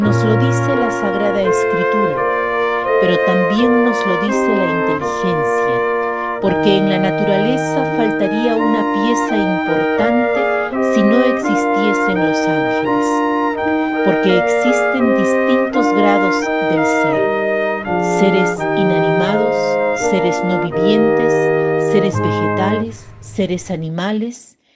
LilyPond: <<
  \new Staff \with { instrumentName = "trumpet" } { \time 4/4 \tempo 4 = 84 ais'2 c''4 d''4 | dis''4 d''4 c''4 d''4~ | d''4 g''2~ g''8 gis''8 | ais''4 g''4 f''4 dis''4 |
f''4 g''4 ais''4 g''4 | f''4 dis''4 f''4 g''8 f''8 | dis''4 f''4 g''4 f''4~ | f''4 dis''2 c''4 | }
  \new Staff \with { instrumentName = "horn" } { \time 4/4 f'2 c''4. ais'8 | c''4 ais'4 g'8 a'8 ais'4~ | ais'1~ | ais'4. dis''8 d''4 c''4 |
ais'2.~ ais'8 dis''8 | d''4 c''4 ais'2~ | ais'4 gis'4 g'4 c''4 | ais'8 f'8 g'2 dis'4 | }
  \new Staff \with { instrumentName = "trombone" } { \time 4/4 cis'2 f'2~ | f'2 dis'4 f'4~ | f'4 dis'2. | f'4 dis'8 ais'4 gis'8 g'4 |
f'4 dis'4 f'4 dis'8 ais'8~ | ais'8 gis'8 g'4 f'4 dis'4~ | dis'4 d'4 dis'2 | d'4 ais2 gis4 | }
  \new Staff \with { instrumentName = "tuba" } { \time 4/4 ais,4 ais4 a4 ais4 | a4 ais4 c'4 ais4~ | ais4 dis2 dis'4 | d'4 dis'4 ais4 c'4 |
d'4 dis'4 d'4 dis'4 | ais4 c'4 d'4 dis'4 | g4 f4 dis4 gis4 | ais4 dis2 gis,4 | }
>>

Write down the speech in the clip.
nos lo dice la Sagrada Escritura, pero también nos lo dice la inteligencia, porque en la naturaleza faltaría una pieza importante si no existiesen los ángeles, porque existen distintos grados del ser, seres inanimados, seres no vivientes, seres vegetales, seres animales,